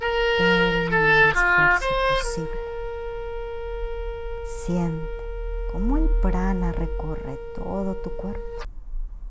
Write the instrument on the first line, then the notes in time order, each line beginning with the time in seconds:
oboe
0.00 A#4
0.90 A4
1.34 F4
1.81 C5
2.24 A#4